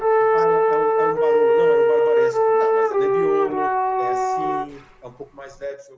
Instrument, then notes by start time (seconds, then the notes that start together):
trombone
0.00 A4
1.16 A#4
2.33 A4
2.91 G4
3.50 F#4